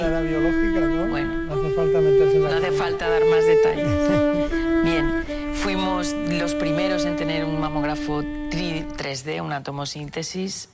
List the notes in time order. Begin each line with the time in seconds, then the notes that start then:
0.02 E4
1.50 G4
3.03 A4
3.75 D4
4.50 E4
5.27 D4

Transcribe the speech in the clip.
la edad biológica, ¿no? Bueno. No hace falta meterse en la No hace falta dar más detalles. Bien, fuimos los primeros en tener un mamógrafo tri- 3D, una tomosíntesis.